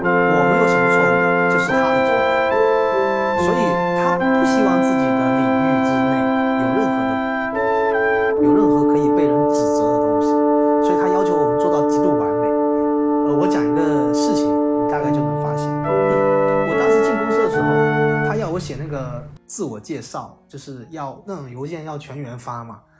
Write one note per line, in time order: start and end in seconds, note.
0.00 1.67 F3
0.00 1.69 C4
0.00 1.66 A4
0.00 1.68 F5
1.66 2.08 C4
1.66 3.35 E4
1.66 7.50 C5
1.66 2.51 G5
2.08 2.49 A#3
2.51 2.91 A3
2.51 4.17 A5
2.91 3.33 G3
3.35 4.19 F3
3.35 4.19 F4
4.19 7.53 C4
4.19 8.36 E4
4.19 7.52 G5
7.52 8.36 C#4
7.52 15.85 A4
7.52 7.92 A5
7.92 8.34 G5
8.34 16.69 D4
8.34 15.00 D4
8.34 15.83 F#5
15.00 15.84 D3
15.83 16.70 G3
15.83 16.68 B4
15.83 17.49 E5
16.68 17.54 A3
16.68 17.50 C#4
16.68 18.35 A4
17.50 18.37 D3
17.50 18.33 A3
17.50 18.35 F#5